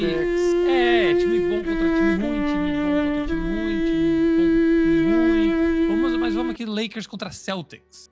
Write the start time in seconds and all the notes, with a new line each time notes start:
0.00 F4
1.65 E4
2.20 D4
3.28 E4